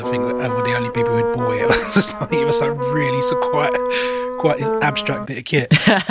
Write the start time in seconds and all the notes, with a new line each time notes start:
0.01 B2
0.47 B3
0.94 A#3
1.37 B3
1.59 A#3
1.82 G#3
2.29 A#3
2.76 B3
4.59 A3
4.81 G#3